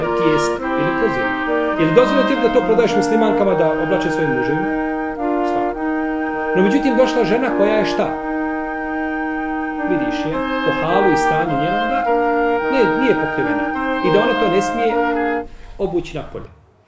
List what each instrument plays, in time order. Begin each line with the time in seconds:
0.00 bassoon A#3, clarinet F4, oboe A#4, flute D5
0.56 bassoon C4, clarinet E4, oboe G4, flute C5
1.18 clarinet D#4
1.45 bassoon A#3, flute D5
1.72 bassoon G#3, oboe C5, flute D#5
2.02 bassoon G3
2.31 bassoon G#3, flute F5
2.58 bassoon F3
2.86 bassoon A#3, clarinet D4, oboe A#4
3.42 bassoon D#3, clarinet D#4
3.48 flute G5
4.64 bassoon D#4
5.16 bassoon D4, clarinet F4, flute F5
5.73 bassoon D#4, clarinet D#4, flute G5
6.32 bassoon D#3
6.86 bassoon D#4
7.43 bassoon D4, clarinet F4, flute G#5
8.00 bassoon D#4, clarinet D#4, flute G5
9.77 bassoon D4
10.31 bassoon C4, oboe C5, flute G#5
10.87 bassoon A#3, oboe G4, flute G5
11.44 bassoon G#3, oboe C5, flute F5
12.05 bassoon A#3, clarinet D4, oboe A#4
12.58 bassoon D#3, clarinet D#4, flute G5
13.14 bassoon D#4
13.41 bassoon D4
13.74 bassoon C4, oboe C5
14.02 bassoon A#3
14.31 bassoon G#3, flute F5
14.87 bassoon A#3, clarinet D4, oboe A#4
15.14 oboe G#4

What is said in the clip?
je tijesna ili prozirna. Je li dozvoljeno tebi da to prodaješ muslimankama da oblače svojim muževima? Svakako. No međutim došla žena koja je šta? Vidiš je po halu i stanju njenom da ne, nije pokrivena. I da ona to ne smije obući na polje.